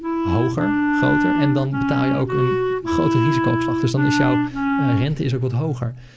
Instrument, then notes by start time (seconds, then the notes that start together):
clarinet
0.00 E4
0.55 D4
1.69 C#4
2.25 F#4
2.82 E4
3.93 D4
4.51 C#4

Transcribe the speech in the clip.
hoger, groter. En dan betaal je ook een grote risicoopslag. Dus dan is jouw uh, rente is ook wat hoger.